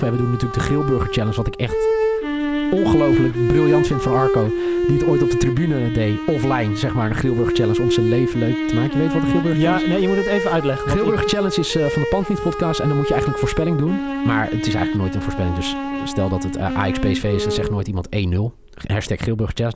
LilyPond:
\new Staff \with { instrumentName = "viola" } { \time 4/4 \tempo 4 = 108 g'2. a'4 | d'4 e'4 f'4 g'4 | f'2 dis'2~ | dis'4 f'2 dis'4 |
cis'4 dis'4 ais'4 gis'4~ | gis'4 ais'4 gis'2~ | gis'4 cis'4 dis'4 cis'4~ | cis'2 c'4 gis4 | }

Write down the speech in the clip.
Hè. We doen natuurlijk de Grillburger Challenge, wat ik echt ongelooflijk briljant vind van Arco. Die het ooit op de tribune deed, offline, zeg maar, een Grillburger Challenge om zijn leven leuk te maken. Je weet wat de Grillburger Challenge ja, nee, je moet het even uitleggen. want Grillburger Challenge is eh, van de Pantvliet podcast en dan moet je eigenlijk een voorspelling doen. Maar het is eigenlijk nooit een voorspelling. Dus stel dat het eh, Ajax PSV is, dan zegt nooit iemand 1-0. Hashtag Grillburger Challenge.